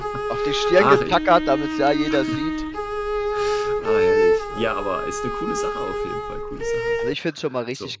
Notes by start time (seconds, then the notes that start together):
0.00 G#4
1.08 D#4
2.74 G#4
3.84 A4
4.38 G#4
6.60 A#4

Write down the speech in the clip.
Auf die Stirn Ach, getackert, damit es ja jeder sieht. Ah, herrlich. Ja, aber ist eine coole Sache auf jeden Fall. Coole Sache. Also ich finde es schon mal richtig So.